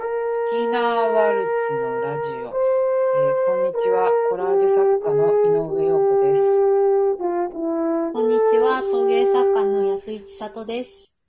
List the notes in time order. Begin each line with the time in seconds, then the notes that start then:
0.00 A#4
2.51 C5
3.74 A#4
4.38 G4
5.00 G#4
5.68 G4
7.19 F4
7.53 E4
8.14 A4
8.77 G4